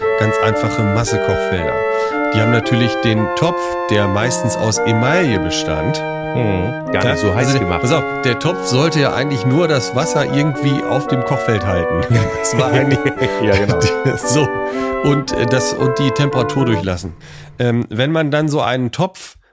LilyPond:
<<
  \new Staff \with { instrumentName = "trumpet" } { \time 4/4 \tempo 4 = 114 e''4 f''4 g''4 e''4 | f''4 g''4 a''2~ | a''4 f''4 g''2~ | g''4 dis''4 f''2 |
fis''1~ | fis''4 e''4 d''4 e''4 | fis''4 e''8 fis''16 g''16 fis''4 d''4 | e''4 d''4 c''4 b'4 | }
  \new Staff \with { instrumentName = "horn" } { \time 4/4 cis''4 d''4 e''4 cis''4 | d''4 c''2.~ | c''4 ais'2.~ | ais'4 gis'2. |
ais'2. b'4 | a'8 b'8 cis''4 b'4 a'4~ | a'4 b'4 a'4 g'4~ | g'4 gis'4 a'4. gis'8 | }
  \new Staff \with { instrumentName = "trombone" } { \time 4/4 a'2 ais'4 a'4~ | a'4 g'4 f'2 | dis'4 d'4 dis'2~ | dis'2 cis'2~ |
cis'2. d'8 e'8 | fis'2. e'4 | d'8 cis'8 d'4 c'4 d'4 | c'4 d'4 e'4 f'8 e'16 d'16 | }
  \new Staff \with { instrumentName = "tuba" } { \time 4/4 a4 d'4 g4 a4 | d'4 e'4 f'2 | f4 ais4 dis2~ | dis4 c'4 cis'4 cis4 |
fis2. b8 cis'8 | d'4 ais4 b4 cis'4 | d'4 g4 a4 b4 | c'4 b4 a4 d8 e8 | }
>>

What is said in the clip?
ganz einfache Massekochfelder. Die haben natürlich den Topf, der meistens aus Emaille bestand, Hm, gar nicht so heiß also gemacht. Pass auf, der Topf sollte ja eigentlich nur das Wasser irgendwie auf dem Kochfeld halten. Das war eigentlich ja, genau. so und äh, das und die Temperatur durchlassen. Ähm, wenn man dann so einen Topf